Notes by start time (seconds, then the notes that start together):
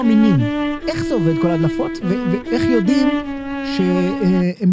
0.01 C#4
0.38 D4
0.81 E4
2.02 B3
2.46 E4
2.85 D4
3.24 C#4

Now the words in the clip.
אמינים. איך זה עובד כל ההדלפות, ו- ואיך יודעים שהם